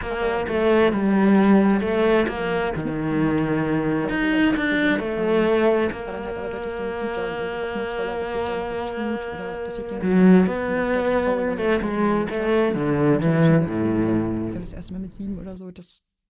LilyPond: \new Staff \with { instrumentName = "cello" } { \time 4/4 \tempo 4 = 132 ais4 a4 g2 | a4 ais4 dis2~ | dis4 dis'4 d'4 a4~ | a4 ais2.~ |
ais1~ | ais2 fis4 b4~ | b4. a8 gis4 a4 | d4 e4 a,2 | }